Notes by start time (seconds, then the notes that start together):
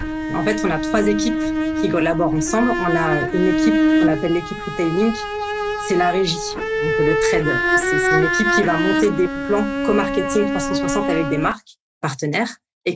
0.00 D#4
2.47 F4
3.29 D#4
4.09 G#4
6.59 A4
7.42 F4
7.81 F#4
8.22 F4
8.66 D#4
9.04 C#4